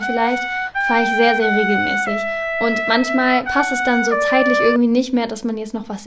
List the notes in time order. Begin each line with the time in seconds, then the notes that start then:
0.00 F#5
0.74 G5
1.41 F#5
2.06 E5
3.45 F#5
4.10 D5